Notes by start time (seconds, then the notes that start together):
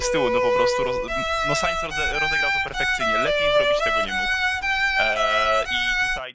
0.00 B4
1.07 E5
1.90 F#5
2.13 G5
2.73 F#5
2.99 E5
3.26 D5
3.79 E5
4.08 F#5
4.61 G5
5.15 E5
5.65 F#5